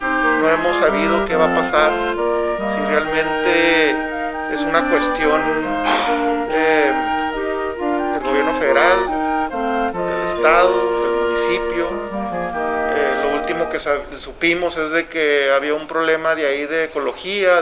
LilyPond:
<<
  \new Staff \with { instrumentName = "flute" } { \time 4/4 \tempo 4 = 139 c''4. d''8 e''4 f''4~ | f''4 d''4 dis''4 g''4~ | g''4. f''8 g''2~ | g''4 f''2 g''4~ |
g''4 dis''4 f''8 g''8 gis''4 | ais''4 g''4 f''4 dis''4 | d''1~ | d''4 dis''2. | }
  \new Staff \with { instrumentName = "oboe" } { \time 4/4 g'4 gis'4 ais'4 a'4 | c''4 ais'2.~ | ais'2. d''4 | g'4 c''4 ais'2~ |
ais'2. c''4 | d''4 ais'4 c''4 a'4 | ais'1~ | ais'8 gis'8 g'2. | }
  \new Staff \with { instrumentName = "clarinet" } { \time 4/4 dis'4. f'8 g'4 c'4 | f'2 ais4 dis'4~ | dis'2. d'4 | dis'2 d'4 dis'4~ |
dis'4 g'4 f'4 dis'4 | f'4 dis'4 c'4 f'4~ | f'1 | ais1 | }
  \new Staff \with { instrumentName = "bassoon" } { \time 4/4 c'8 ais8 gis4 g4 f4 | a4 ais4 g4 dis4~ | dis4 dis'4. d'8 c'8 b8 | c'8 ais8 gis4 ais4 dis4~ |
dis4 dis'4 d'4 c'4 | ais4 dis'4 a4 f4 | ais2.~ ais8 gis8 | g8 f8 dis2. | }
>>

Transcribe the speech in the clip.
No hemos sabido qué va a pasar, si realmente es una cuestión eh, del gobierno federal, del estado, del municipio. Eh, lo último que supimos es de que había un problema de ahí de ecología,